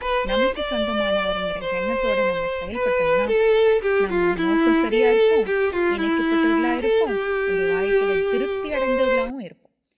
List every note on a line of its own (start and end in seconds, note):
0.01 0.27 B4
0.27 0.54 C5
0.55 1.60 D5
1.60 2.69 C5
2.73 3.27 B4
3.27 3.81 A4
3.82 4.09 G4
4.09 4.36 F4
4.37 4.90 E4
4.90 5.45 A4
5.46 5.72 G4
5.72 5.98 F4
5.98 6.80 E4
6.81 7.06 A4
7.06 8.70 G4
8.72 9.27 C5